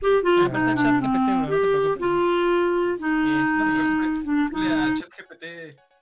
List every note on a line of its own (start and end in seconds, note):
0.01 0.22 G4
0.22 0.47 F4
0.51 0.75 D#4
0.75 1.00 D4
1.00 1.47 C4
1.47 1.97 G4
1.99 2.98 F4
2.98 4.23 D#4
4.24 4.49 D4
4.50 5.00 D#4